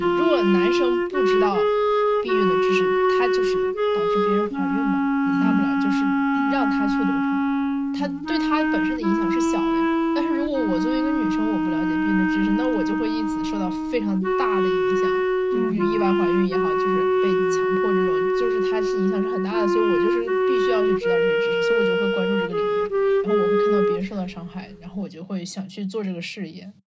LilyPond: \new Staff \with { instrumentName = "clarinet" } { \time 4/4 \tempo 4 = 80 f'4. fis'8 gis'4 fis'4~ | fis'4 gis'4 cis'2~ | cis'2. dis'4 | e'2 dis'2~ |
dis'2. fis'4~ | fis'4 f'4 fis'2~ | fis'2 f'4 fis'4 | ais'2 gis'8 g'8 gis'4 | }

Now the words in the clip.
如果男生不知道避孕的知识，他就是导致别人怀孕嘛，大不了就是让他去流产，他对他本身的影响是小的呀。但是如果我作为一个女生，我不了解避孕的知识，那我就会因此受到非常大的影响，就比如意外怀孕也好，就是被强迫这种，就是它是影响是很大的，所以我就是必须要去知道这些知识，所以我就会关注这个领域，然后我会看到别人受到伤害，然后我就会想去做这个事业。